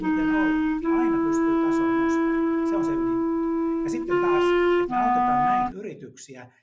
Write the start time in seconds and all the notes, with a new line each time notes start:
0.00 D#4
0.80 E4
4.07 F4
4.88 B3